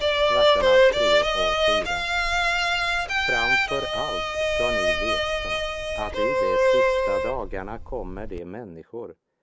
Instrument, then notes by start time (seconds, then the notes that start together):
violin
0.00 D5
0.61 C5
0.92 D5
1.22 D#5
1.85 F5
3.08 G5
3.67 D#5
6.13 C5